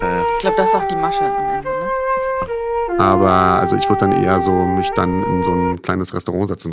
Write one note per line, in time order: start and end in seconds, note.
0.00 0.41 A#4
0.44 0.78 A4
0.78 1.61 G4
1.64 2.46 C5
2.47 2.88 A#4
2.88 3.29 F4
3.29 4.91 G4
4.91 5.73 A#4